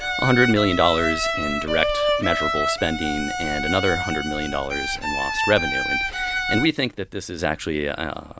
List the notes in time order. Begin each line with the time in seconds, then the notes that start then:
0.00 F#5
0.55 E5
1.67 D5
2.22 E5
2.77 F#5
4.69 G5
5.01 A5
5.55 G5
6.12 F#5